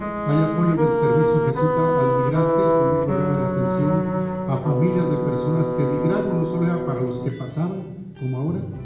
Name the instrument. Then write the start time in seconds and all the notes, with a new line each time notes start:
bassoon
0.00 G#3
0.76 A#3
1.55 B3
2.32 E3
3.06 F#3
4.62 B2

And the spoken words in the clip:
Hay apoyo del Servicio Jesuita al Migrante con un programa de atención a familias de personas que emigraron, no solo era para los que pasaban, como ahora.